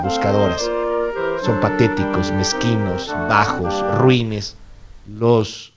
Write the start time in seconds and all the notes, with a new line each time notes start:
0.00 A3 C4 C5 F5
0.31 D#5
0.57 A#3 F4 D5
0.89 A#4
1.11 E3 G4 C5
1.41 F#3 D4 A4
1.65 A#4
1.96 G3 G4
2.24 A4
2.49 C3 D#4 A#4
2.80 C4
3.06 D3 A3 F#4 A4
3.32 A#3
3.47 C4
3.60 G2 A#3 D4 G4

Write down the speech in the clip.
buscadoras. Son patéticos, mezquinos, bajos, ruines, los,